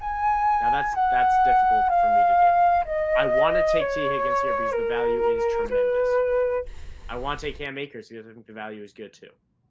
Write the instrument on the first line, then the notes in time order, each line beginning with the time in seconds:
flute
0.00 G#5
0.94 F#5
1.89 F5
2.84 D#5
3.79 C#5
4.71 A#4
5.69 B4